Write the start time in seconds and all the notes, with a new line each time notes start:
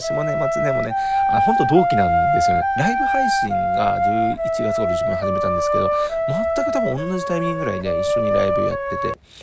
0.00 E5
0.88 G5
1.74 F5
2.61 G5
3.49 F5
4.36 E5
5.21 D5
6.08 E5
6.96 C#5
7.83 D5
8.70 C#5